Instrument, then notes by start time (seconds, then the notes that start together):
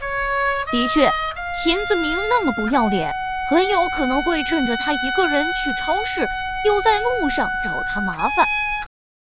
oboe
0.00 C#5
0.66 D#5
1.35 F5
2.72 F#5
8.17 G#5